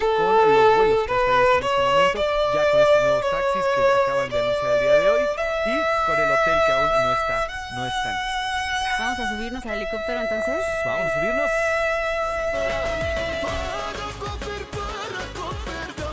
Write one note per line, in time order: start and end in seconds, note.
0.00 1.07 A4
1.07 1.61 B4
1.61 2.15 C#5
2.16 3.21 D5
3.21 4.29 C#5
4.31 5.37 D5
5.37 7.48 E5
7.48 9.62 F#5
9.67 13.93 E5